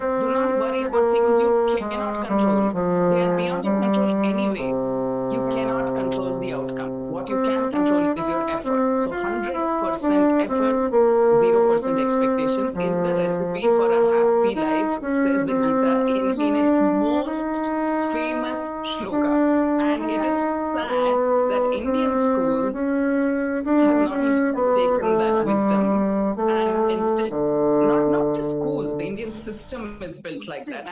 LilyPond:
\new Staff \with { instrumentName = "bassoon" } { \time 4/4 \tempo 4 = 66 c'4 ais4 gis8 g8 f4 | g4 c2. | c'8 d'8 e'8 c'8 f'8 e'8 d'8 c'8 | ais4 c'4 f4 ais4 |
dis'8 cis'8 c'4 d'4 dis'4~ | dis'4 d'4 dis'4 b4 | c'4 cis'4 d'8 cis'8 b8 a8 | g4 a4 d2 | }